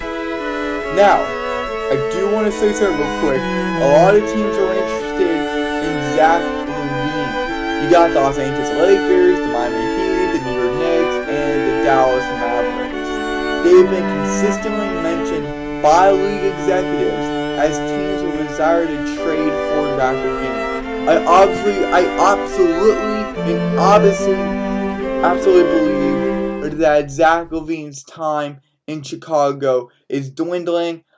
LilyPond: <<
  \new Staff \with { instrumentName = "violin" } { \time 4/4 \tempo 4 = 72 e''2. fis''4 | gis''4 cis''4 fis''2 | g''2 fis''4 a''4~ | a''4 g''2~ g''8 fis''8~ |
fis''8 e''2 fis''4.~ | fis''2. d''4 | e''4 f''2 e''4 | d''2 c''2 | }
  \new Staff \with { instrumentName = "violin" } { \time 4/4 b'4 cis''2 b'4~ | b'4 a'2. | b'4 a'2.~ | a'8 d''4 a'4 b'4 fis'8~ |
fis'8 b'4 a'2~ a'8~ | a'2. g'4~ | g'4 a'4 g'2 | a'4 g'4. fis'8 g'4 | }
  \new Staff \with { instrumentName = "viola" } { \time 4/4 gis'2 a'4 dis'4 | e'2 d'2~ | d'4 e'4 d'4. e'8~ | e'8 fis'4 e'4 d'4.~ |
d'4. cis'4 d'4.~ | d'1 | c'2 d'4 c'4 | a4 b4 c'8 d'8 e'4 | }
  \new Staff \with { instrumentName = "cello" } { \time 4/4 e'8 d'8 cis'8 b8 a4. gis8 | fis8 e8 a4 d'4 c'4 | b4 cis'4 d'4. cis'8~ | cis'8 b4 cis'4 b4 a8~ |
a8 g4 a4 d4.~ | d2 d'4 b4 | ais4 a4 b4 c'4 | f4 g4 a4 g4 | }
>>